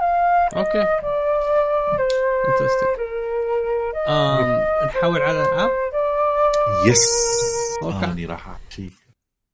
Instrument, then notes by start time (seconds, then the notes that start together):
flute
0.00 F5
0.51 D#5
1.01 D5
1.97 C5
2.96 A#4
3.93 D#5
4.94 C5
5.92 D5
6.89 A#4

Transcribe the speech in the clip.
أوكي interesting ام نحول على الألعاب؟ yes أوكي. أني راح أحكي.